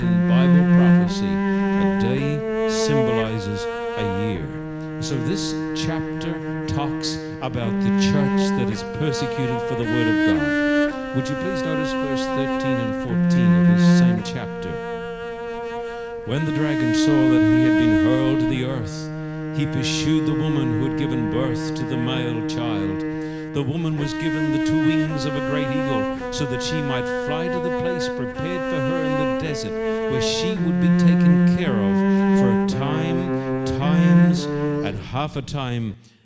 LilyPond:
\new Staff \with { instrumentName = "cello" } { \time 4/4 \tempo 4 = 55 f4 g4 a4 ais4 | dis2. g4 | ais4 dis'8 d'8 c'2 | f4 ais2 dis'4~ |
dis'4 dis2.~ | dis2 dis'4 c'4 | b2 c'4 a4 | f4 g4 c4 f8 d8 | }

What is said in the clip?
in Bible prophecy, a day symbolizes a year. So, this chapter talks about the church that is persecuted for the word of God. Would you please notice verse 13 and 14 of this same chapter? When the dragon saw that he had been hurled to the earth, he pursued the woman who had given birth to the male child. The woman was given the two wings of a great eagle, so that she might fly to the place prepared for her in the desert, where she would be taken care of for a time, times, and half a time